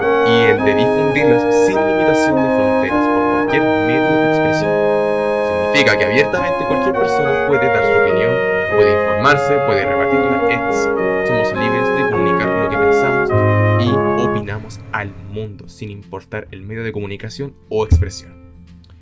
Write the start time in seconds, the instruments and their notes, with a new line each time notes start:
0.00 tuba A#3, trombone C#4, horn A#4, trumpet F#5
0.57 tuba C4, trombone D#4, horn G#4, trumpet G#5
1.15 trombone A#3, tuba D4, horn A#4
1.71 trombone D#4, tuba D#4, trumpet G5
2.30 tuba C4, horn C5, trumpet G#5
2.87 tuba D4, trombone F4, horn A#4
3.47 trombone D#4, tuba D#4, trumpet G5
4.05 tuba D#3
4.59 tuba G#3, horn C5, trumpet G#5
6.35 tuba C#4, trombone F4, horn C#5
6.68 tuba C4
6.93 tuba A#3, trombone F#4, trumpet F#5
7.24 trombone G#4
7.50 trombone A#4, trumpet F5
7.81 tuba G#3
8.09 tuba F#3, trumpet D#5
8.67 tuba G#3, trombone G#4, horn C5
9.24 tuba C#3, horn C#5, trumpet F5
9.81 tuba C#4, trombone C#4, horn G#4
10.09 tuba C4
10.38 tuba A#3, horn A#4
10.68 tuba G#3
10.96 tuba F#3, trumpet D#5
11.26 trombone D#4
11.52 trombone C4, horn G#4, trumpet G#5
12.12 tuba F3, trombone C#4, trumpet C#5
12.41 tuba F#3, horn A#4, trumpet D#5
12.72 tuba G#3, horn G#4, trumpet F5
12.99 horn F#4
13.28 tuba G#2, trombone C4, trumpet D#5
13.58 horn F4
13.85 tuba C#3, trombone G#3, trumpet C#5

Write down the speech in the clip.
y el de difundirlas sin limitación de fronteras por cualquier medio de expresión. Significa que abiertamente cualquier persona puede dar su opinión, puede informarse, puede rebatirla, etc. Somos libres de comunicar lo que pensamos y opinamos al mundo, sin importar el medio de comunicación o expresión.